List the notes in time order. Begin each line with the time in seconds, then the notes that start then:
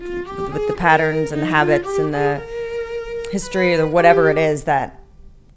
0.00 F4
0.25 G4
0.51 G#4
0.80 A#4
1.33 D#4
1.59 F4
1.83 G4
2.12 G#4
2.37 A#4
3.41 B4
3.96 G4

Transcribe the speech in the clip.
with the patterns and the habits and the history or whatever it is that